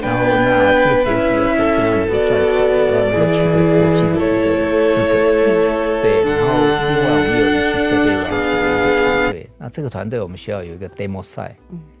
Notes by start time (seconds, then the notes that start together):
0.00 B3 D4 B4 G5
1.04 C#4 E4 E5
1.58 A4
2.07 B3 F#4 D5
3.11 E3 E4 G#4
4.15 A3 A4 C#5
6.22 D3 D4 F#5
7.27 D4
8.29 B3 G#4 F5